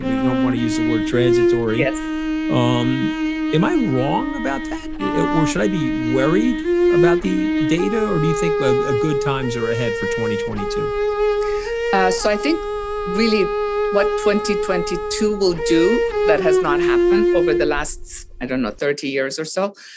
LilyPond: \new Staff \with { instrumentName = "viola" } { \time 4/4 \tempo 4 = 108 c'4 dis'4 f'4 dis'4~ | dis'1~ | dis'4 d'4 dis'2 | f'4 dis'4 gis'2~ |
gis'4 ais'2 gis'4~ | gis'4 ais'4 gis'2~ | gis'1 | ais'4 gis'8 fis'8 f'2 | }